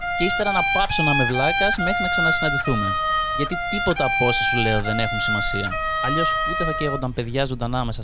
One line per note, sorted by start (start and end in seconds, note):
0.00 0.43 F5
0.43 0.87 G5
0.89 1.32 G#5
1.33 1.77 G5
1.77 2.64 F5
2.64 3.50 D#5
3.50 3.94 F5
3.95 4.83 G5
4.83 5.70 F5
5.70 7.01 D#5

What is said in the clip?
και ύστερα να πάψω να είμαι βλάκας μέχρι να ξανασυναντηθούμε. Γιατί τίποτα από όσα σου λέω δεν έχουν σημασία. Αλλιώς ούτε θα καίγονταν παιδιά ζωντανά μέσα